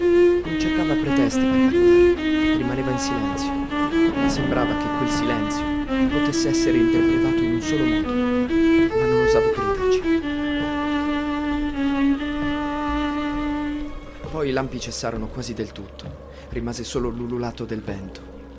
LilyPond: \new Staff \with { instrumentName = "viola" } { \time 4/4 \tempo 4 = 138 f'4 dis'4. cis'8 c'4 | f'4 dis'4 cis'2~ | cis'8 d'8 e'8 cis'8 d'2~ | d'4. c'8 d'8 e'4.~ |
e'4. dis'4 b4 e'8~ | e'8 a'4. g'8 fis'8 e'8 d'8~ | d'2. cis'4 | d'1 | }